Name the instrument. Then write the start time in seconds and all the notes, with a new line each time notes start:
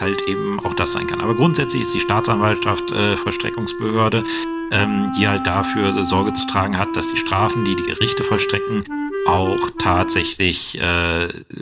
clarinet
0.00 G4
0.59 F4
4.13 E4
4.74 C4
6.80 E4
7.34 F4
7.95 G4
8.86 D4
9.10 G4
9.41 F4
9.73 E4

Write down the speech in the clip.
halt eben auch das sein kann. Aber grundsätzlich ist die Staatsanwaltschaft äh, Vollstreckungsbehörde, ähm, die halt dafür Sorge zu tragen hat, dass die Strafen, die die Gerichte vollstrecken, auch tatsächlich äh,